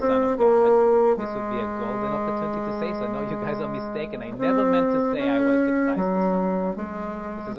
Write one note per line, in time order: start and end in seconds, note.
0.00 0.37 C4
0.37 1.16 A#3
1.16 4.36 G#3
4.37 5.17 C4
5.17 5.96 C#4
5.96 6.75 F#3
6.75 7.55 G#3